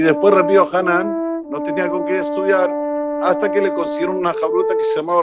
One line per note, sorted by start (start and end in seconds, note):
0.00 0.71 D4
0.74 1.43 E4
1.43 4.29 D4
4.31 5.02 A4